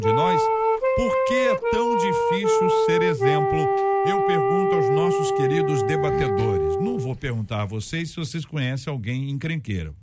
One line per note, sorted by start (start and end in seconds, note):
0.00 0.79 A4
0.80 1.59 C5
1.61 2.40 A#4
2.40 3.17 A4
3.17 7.12 G4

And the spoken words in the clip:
de nós? Por que é tão difícil ser exemplo? Eu pergunto aos nossos queridos debatedores. Não vou perguntar a vocês se vocês conhecem alguém encrenqueiro.